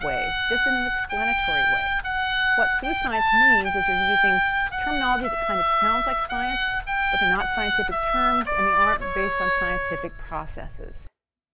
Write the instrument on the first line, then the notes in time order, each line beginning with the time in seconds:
oboe
0.00 F#5
1.09 G5
2.04 F#5
2.82 G5
3.11 A5
3.64 G5
4.70 F#5
5.23 E5
6.28 F#5
6.86 G5
7.38 F#5
7.91 E5
8.45 D5
9.00 C#5